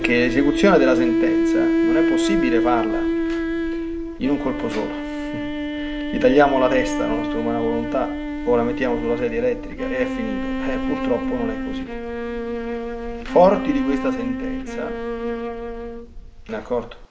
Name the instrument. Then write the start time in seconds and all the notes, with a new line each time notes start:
viola
0.00 E4
4.23 D4
9.76 C4
11.87 A#3
13.27 C4
14.65 A#3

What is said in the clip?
che l'esecuzione della sentenza non è possibile farla in un colpo solo. Gli tagliamo la testa alla nostra umana volontà o la mettiamo sulla sedia elettrica e è finito. Eh, purtroppo non è così. Forti di questa sentenza, d'accordo?